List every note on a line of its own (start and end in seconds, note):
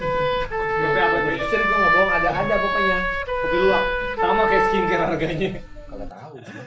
0.00 0.46 B4
0.50 1.38 A4
1.38 2.30 D5
2.33 3.25 C#5
3.27 4.17 B4
4.17 5.09 A4